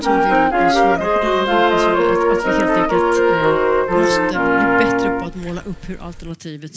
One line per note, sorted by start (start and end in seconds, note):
0.00 0.26 A#3
0.00 0.24 C#4
0.00 0.49 A#4
0.00 0.51 G5
0.26 0.52 C4
0.26 0.50 D#4
0.50 0.98 C#4
0.50 0.72 F4
0.50 0.74 G#4
0.50 0.96 F5
0.72 0.96 G4
0.72 0.98 A#4
0.96 1.46 G#3
0.96 1.22 G#4
0.96 2.18 C5
0.96 1.44 D#5
1.22 1.46 F#4
1.46 1.96 A3
1.46 2.42 F4
1.46 1.70 F5
1.70 1.93 D#5
1.93 2.43 A#3
1.93 2.41 C#5
2.18 2.66 A#4
2.43 2.88 C4
2.43 2.89 D#4
2.43 2.90 D#5
2.67 2.87 A4
2.87 3.36 A#3
2.87 3.37 F4
2.87 3.83 A#4
2.87 3.14 C#5
3.14 4.34 C5
3.39 3.87 D#3
3.39 3.88 F#4
3.87 4.33 F3
3.87 4.10 F4
3.87 4.32 A4
4.10 4.33 D#4
4.32 5.29 A#2
4.32 5.29 C#4
4.32 5.28 F4
4.32 5.31 A#4